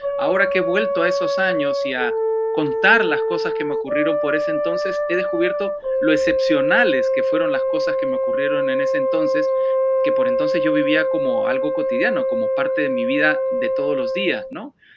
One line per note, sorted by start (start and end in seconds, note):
0.00 1.94 C#5
1.97 3.87 A4
3.87 5.81 D5
5.82 14.53 C5